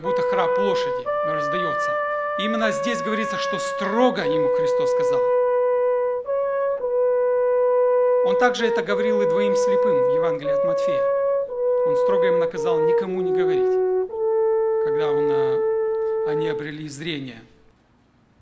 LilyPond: \new Staff \with { instrumentName = "horn" } { \time 4/4 \tempo 4 = 115 b'2 d''2~ | d''4 cis''2. | b'1 | cis''4 b'2.~ |
b'8 ais'8 b'2. | cis''2 b'2 | ais'4 fis'2 a'4~ | a'1 | }